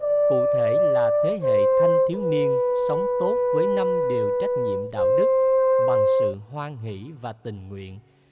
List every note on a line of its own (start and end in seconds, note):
0.00 1.41 D5
1.41 2.11 C5
2.12 4.95 B4
4.95 6.34 C5